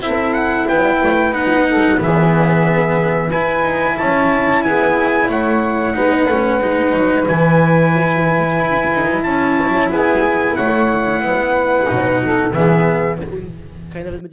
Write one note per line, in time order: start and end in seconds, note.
0.00 0.66 C4
0.00 1.32 E4
0.00 0.68 A4
0.00 0.33 E5
0.33 0.66 F#5
0.68 1.02 B3
0.68 1.67 B4
0.68 1.34 G5
1.02 1.32 A3
1.32 1.98 B3
1.32 1.98 D#4
1.32 1.99 F#5
1.67 1.99 A4
1.98 3.31 E3
1.98 3.30 B3
1.98 3.27 G#4
1.98 3.31 E5
3.27 3.62 E4
3.27 3.93 B4
3.27 3.97 G#5
3.34 5.93 E4
3.62 3.95 D#4
3.97 4.64 C#4
3.97 4.64 C#5
3.97 4.62 A5
4.62 5.29 B3
4.62 5.28 G#4
4.62 5.28 G#5
5.28 5.95 A3
5.28 5.94 C#5
5.28 7.27 F#5
5.93 6.28 B3
5.93 6.26 D#4
5.93 9.23 B4
6.28 6.60 A3
6.28 6.60 C#4
6.60 6.93 G#3
6.60 7.26 D#4
6.93 7.26 F#3
7.27 8.58 E3
7.27 11.85 E4
7.27 9.23 G#5
8.58 8.91 E4
8.93 9.24 D#4
9.23 9.90 C#4
9.23 9.88 C#5
9.23 9.89 A5
9.88 10.56 B3
9.88 10.54 G#4
9.88 10.55 G#5
10.54 11.21 A3
10.54 11.20 C#5
10.54 12.53 F#5
11.21 11.87 B3
11.21 12.22 B4
11.85 12.52 B2
11.85 12.51 D#4
12.22 12.54 A4
12.52 13.18 E3
12.52 13.20 B3
12.52 13.20 G#4
12.52 13.19 E5